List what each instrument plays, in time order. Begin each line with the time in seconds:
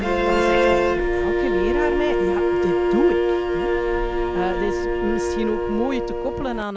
0.00 cello A3, viola F4, violin C5 F5
0.98 cello A#3, violin A#4 D5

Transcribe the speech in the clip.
dan zegt eigenlijk elke leraar mij, ja, dit doe ik. Hè. Dit is misschien ook mooi te koppelen aan